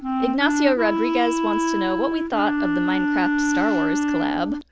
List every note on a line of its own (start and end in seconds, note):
0.00 0.36 C4
0.36 0.75 D4
0.75 2.29 E4
2.30 4.61 D4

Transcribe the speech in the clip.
Ignacio Rodriguez wants to know what we thought of the Minecraft Star Wars collab.